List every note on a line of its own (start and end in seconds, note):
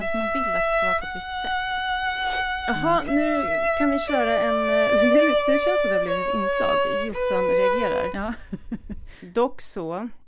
0.00 1.01 E5
1.01 3.04 F#5
3.06 4.07 E5
4.07 6.07 D5
6.07 7.09 C#5
7.13 8.15 B4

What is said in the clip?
Att man vill att det ska vara på ett visst sätt. Jaha, nu kan vi köra en... Det, lite, det känns som det har blivit ett inslag. Jossan reagerar. Ja, Dock så